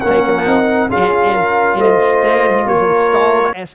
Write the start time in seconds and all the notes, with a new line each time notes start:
0.00 A#3 C#4 A#4 F#5
0.45 C4 D#4
0.89 C#4 F4 G#4 F5
1.32 A#4
1.76 A3 C5 D#5
2.65 A#3 A#4 C#5